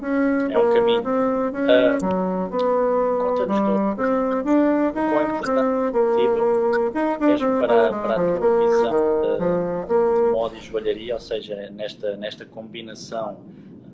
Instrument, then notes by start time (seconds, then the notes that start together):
bassoon
0.00 C#4
0.53 A#3
1.03 C4
1.52 C#4
2.01 F#3
2.50 B3
3.46 G3
3.96 C4
4.44 D4
4.94 D#4
5.45 C4
5.92 A#3
6.94 D#4
7.19 D4
7.39 C4
7.67 A#3
7.89 G#3
8.15 F3
8.39 A#3
8.89 D#3
9.38 F3
9.87 A#3